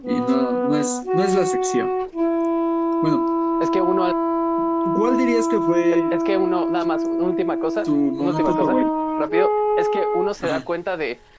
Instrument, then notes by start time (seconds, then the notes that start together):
saxophone
0.00 B3
1.03 F#4
2.09 E4
8.27 D#4
9.28 G#4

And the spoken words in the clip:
y no, no es, no es la sección. Bueno, Es que uno, ¿cuál dirías que fue es que uno, nada más, una última cosa, tu una última cosa, favorito? rápido, es que uno se da cuenta de